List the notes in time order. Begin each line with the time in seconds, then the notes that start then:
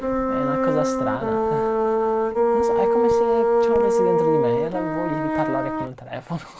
0.00 C4
1.20 A3
2.33 A#3
4.73 D#4